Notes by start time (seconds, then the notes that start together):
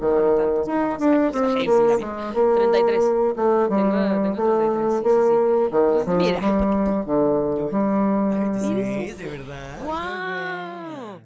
0.00 D#3
0.66 D#4
0.99 D4
1.32 C4
1.65 A#3
2.00 G#3
2.34 A#3
3.36 A3
3.68 G3
4.36 A3
5.02 A#3
5.71 D#3
6.05 F3
6.40 G3
7.05 D3
7.71 G3